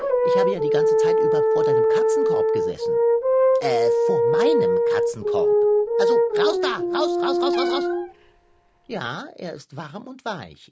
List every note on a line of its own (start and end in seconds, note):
0.00 0.10 C#5
0.10 0.54 B4
0.57 2.78 A4
2.78 3.21 A#4
3.21 3.61 C5
3.61 5.16 A#4
5.20 5.86 G#4
5.86 6.30 A#4
6.30 6.51 G#4
6.51 6.73 F#4
6.77 8.09 F4